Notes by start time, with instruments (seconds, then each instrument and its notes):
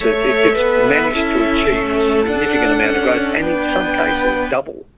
0.00 cello A3, viola A4, violin C#5 E5
0.54 cello B3, violin B4
1.12 cello C#4, viola E4, violin A4
1.68 cello A3, viola C#4
2.25 cello D4, viola D4, violin F#5
2.80 cello C#4
3.39 cello B3, violin B4 G5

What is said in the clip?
It, it's managed to achieve a significant amount of growth and in some cases double.